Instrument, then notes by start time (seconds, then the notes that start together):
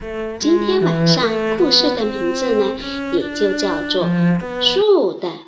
cello
0.00 A3
0.42 G#3
0.81 E3
1.20 A3
1.59 B3
2.00 C4
2.80 C#4
3.20 D4
4.00 F3
4.40 B3